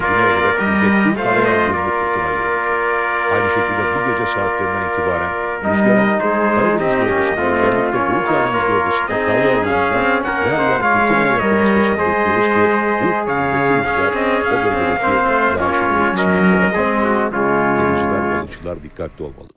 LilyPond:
<<
  \new Staff \with { instrumentName = "trumpet" } { \time 4/4 \tempo 4 = 104 d''4 dis''4 f''8 dis''8 d''4~ | d''1~ | d''4.~ d''16 dis''4 c''4 dis''16~ | dis''4.~ dis''16 cis''2 dis''16~ |
dis''8. f''4 fis''4 f''4 dis''16~ | dis''2. f''4~ | f''8 dis''8 f''2 cis''4 | dis''2 cis''2 | }
  \new Staff \with { instrumentName = "trumpet" } { \time 4/4 ais'2 c''4 ais'4~ | ais'1~ | ais'2~ ais'8. gis'4 g'16~ | g'8. f'2 ais'4 gis'16~ |
gis'4.~ gis'16 ais'8 c''8 cis''4~ cis''16~ | cis''8. c''2~ c''16 cis''4 | gis'2 c''4 f'4 | ais'4 gis'8 fis'8 f'2 | }
  \new Staff \with { instrumentName = "trombone" } { \time 4/4 f'4 g'4 f'2~ | f'1~ | f'4.~ f'16 dis'2~ dis'16~ | dis'16 cis'8 c'4 cis'8 dis'8 f'4 dis'16~ |
dis'8. cis'4. dis'8 f'8 cis'8 ais'16~ | ais'8. gis'2.~ gis'16 | cis'2 c'4 cis'4~ | cis'4 c'4 gis2 | }
  \new Staff \with { instrumentName = "cello" } { \time 4/4 ais4 g4 a4 ais4~ | ais1~ | ais4.~ ais16 g4 gis4 c'16~ | c'16 ais8 a4 ais2 c'16~ |
c'8. cis'8 c'8 ais4 gis4 g16~ | g8. gis2~ gis16 cis4 | cis'8 c'8 cis'8 c'8 ais8 a8 ais8 gis8 | fis4 gis4 cis2 | }
>>